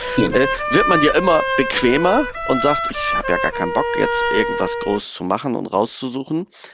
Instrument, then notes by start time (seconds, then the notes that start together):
oboe
0.00 B4
0.31 C5
0.58 D5
1.15 C5
1.73 B4
2.33 E5
2.93 D5
3.23 C5
3.52 A#4